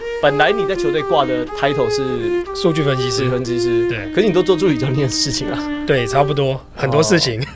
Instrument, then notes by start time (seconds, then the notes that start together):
viola
0.00 A#4
0.24 G#4
0.47 G4
0.74 F4
0.97 G4
1.20 D#4
1.47 G#4
2.20 F4
2.45 G4
3.45 F4
3.97 D#4
5.40 D4
5.95 G4